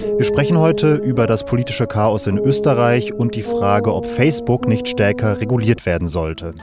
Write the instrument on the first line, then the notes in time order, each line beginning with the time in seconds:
tuba
0.00 G#3
1.14 C#4
2.31 G#3
3.45 A#3
4.59 B3